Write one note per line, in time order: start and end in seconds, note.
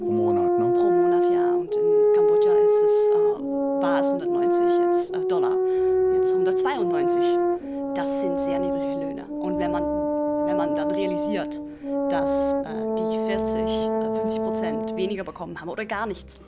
0.00 1.67 F4
1.67 3.36 G#4
3.36 4.21 C#4
4.21 5.05 F4
5.09 6.75 F#4
6.75 7.59 F4
7.61 9.28 C#4
9.28 11.80 D4
11.80 12.65 C#4
12.65 15.18 A3